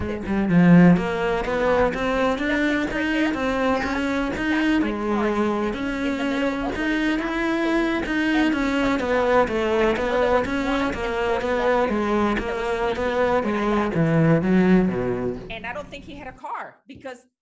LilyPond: \new Staff \with { instrumentName = "cello" } { \time 4/4 \tempo 4 = 125 gis8 g8 f4 ais4 b4 | c'4 d'4 dis'4 c'4 | cis'4 dis'4 gis2 | cis'2 dis'4 e'4~ |
e'8. dis'4 cis'4 b4 a16~ | a8. b4 cis'4 ais4 b16~ | b8. gis4 ais4~ ais16 b4 | gis4 e4 fis4 b,4 | }